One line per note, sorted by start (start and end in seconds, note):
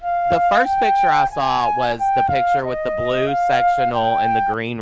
0.00 0.63 F5
0.63 1.29 G5
1.30 1.95 G#5
1.99 2.28 G5
2.28 2.61 F5
2.62 3.26 D#5
3.26 3.91 F5
3.93 4.54 G5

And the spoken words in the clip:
the first picture I saw was the picture with the blue sectional and the green